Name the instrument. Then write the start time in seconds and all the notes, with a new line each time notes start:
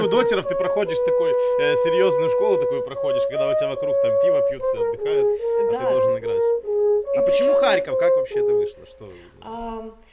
horn
0.00 A#4
0.42 C#5
0.85 B4
2.92 C#5
3.31 D#5
3.74 C#5
4.59 C5
4.76 A#4
4.97 G#4
5.38 A#4
5.80 C5
6.22 A#4
6.64 G#4
7.04 C#5
7.88 C5
8.31 G#4